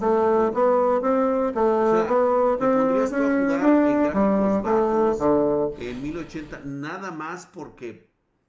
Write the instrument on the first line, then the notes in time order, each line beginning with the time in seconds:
bassoon
0.00 A3
0.54 B3
1.01 C4
1.54 A3
2.06 B3
2.59 C4
3.10 C#4
3.60 D4
4.13 G3
4.63 A3
5.18 D3